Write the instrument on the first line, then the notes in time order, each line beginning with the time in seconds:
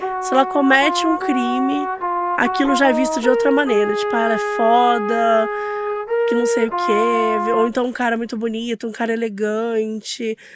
trombone
0.00 F#4
0.80 F4
1.21 F#4
2.00 F4
2.45 F#4
2.66 F4
2.82 D#4
3.22 A#4
3.66 G#4
6.07 A#4
6.70 F4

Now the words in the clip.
se ela comete um crime, aquilo já é visto de outra maneira. Tipo, ah, ela é foda, que não sei o quê, ou então um cara muito bonito, um cara elegante.